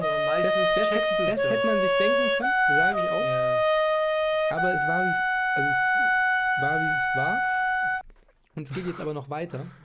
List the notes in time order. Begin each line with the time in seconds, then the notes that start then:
0.00 D#5
1.36 C#5
2.41 F#5
2.93 D#5
4.55 F#5